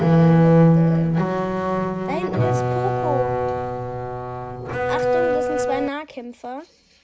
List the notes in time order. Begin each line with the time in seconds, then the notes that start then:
0.00 E3
1.18 F#3
2.36 B2
4.71 B3